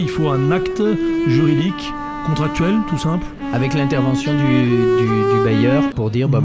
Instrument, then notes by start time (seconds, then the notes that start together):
viola
0.01 F#4
0.85 E4
1.67 D4
3.39 C#4
4.23 D4
4.66 F#4
5.06 G4
5.48 C#4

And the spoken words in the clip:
Il faut un acte juridique, contractuel, tout simple. Avec l'intervention du, du, du bailleur pour dire bah, Mhm.